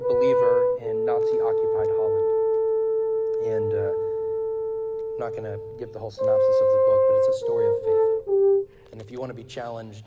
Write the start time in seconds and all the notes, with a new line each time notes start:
0.00 B4
0.82 A4
6.17 C5
7.41 A#4
7.83 A4
8.26 G4